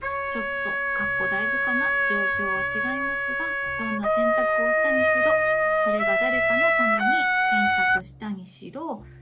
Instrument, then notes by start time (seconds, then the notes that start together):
trumpet
0.01 C#5
4.02 D#5
5.99 E5
6.99 F#5